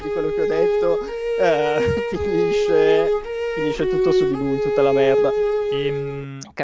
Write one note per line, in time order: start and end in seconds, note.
0.00 1.08 G#4
1.08 2.14 A#4
2.14 3.23 G#4
3.24 3.78 A#4
3.79 4.33 F#4
4.33 6.24 G#4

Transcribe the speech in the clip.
di quello che ho detto, eh, finisce, finisce tutto su di lui, tutta la merda. E, ehm,